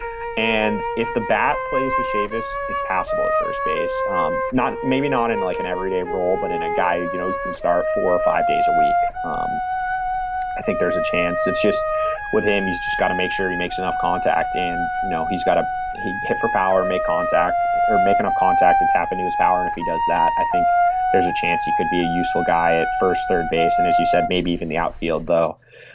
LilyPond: \new Staff \with { instrumentName = "flute" } { \time 4/4 \tempo 4 = 79 ais'2 c''4 cis''4 | dis''8 cis''8 c''4 ais'2 | gis'4 cis''4 dis''4 f''4 | fis''2 dis''2 |
gis''2 fis''2~ | fis''4 gis''4 dis''4 f''4 | g''4 gis''4 ais''4 f''8 fis''8 | gis''4 fis''2 f''4 | }